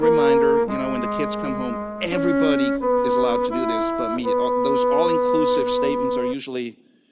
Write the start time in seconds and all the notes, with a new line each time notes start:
0.00 A#3
0.66 G#3
2.10 C#4
2.80 B3
3.49 E4
4.23 B3